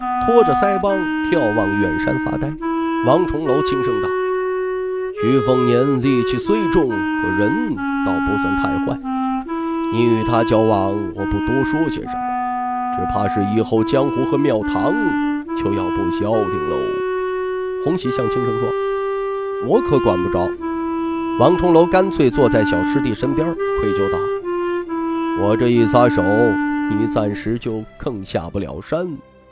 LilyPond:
\new Staff \with { instrumentName = "clarinet" } { \time 4/4 \tempo 4 = 70 b4 dis'2 e'4 | fis'2 gis'4 fis'8 e'8 | dis'4 cis'4. c'8 e'4~ | e'4 dis'4 b2 |
e'4 d'4 e'4 fis'4~ | fis'4 g'2 f'4 | e'2 d'4 e'8 g'8~ | g'8 f'8 e'4 d'2 | }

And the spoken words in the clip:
拖着腮帮眺望远山发呆。王重楼轻声道：“徐凤年力气虽重，可人倒不算太坏。你与他交往，我不多说些什么，只怕是以后江湖和庙堂就要不消停喽。”洪喜相轻声说：“我可管不着。”王重楼干脆坐在小师弟身边，愧疚道：“我这一撒手，你暂时就更下不了山，